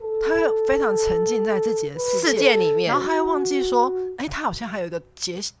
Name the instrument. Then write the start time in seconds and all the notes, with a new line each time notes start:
horn
0.00 A4
1.94 B4
2.24 A4
2.90 F#4